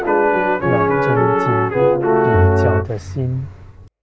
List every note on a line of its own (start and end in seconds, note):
0.00 0.33 G#3
0.00 0.59 D4
0.00 0.28 F4
0.00 0.60 B4
0.32 0.61 F#3
0.32 0.60 F#4
0.59 0.89 F3
0.59 1.72 C#4
0.59 1.45 G#4
0.59 0.89 C#5
0.89 1.17 C#3
0.89 1.15 B4
1.15 1.73 F#3
1.15 1.70 A4
1.45 1.73 F#4
1.70 2.31 C#3
1.70 2.00 B3
1.70 2.29 F4
1.70 1.98 G#4
2.00 2.85 A3
2.00 2.87 F#4
2.29 2.88 F#2
2.29 2.86 C#4